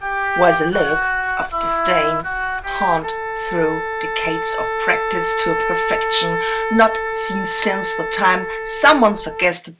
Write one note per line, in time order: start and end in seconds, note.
0.00 0.71 G4
0.71 1.47 F#4
1.51 2.23 E4
2.23 2.61 F#4
2.63 3.01 G4
3.02 9.47 A4